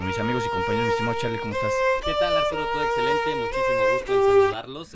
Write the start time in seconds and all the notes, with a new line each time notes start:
0.00 A#4
1.51 C5
2.02 D5
2.51 A#4
3.51 C5
4.07 G4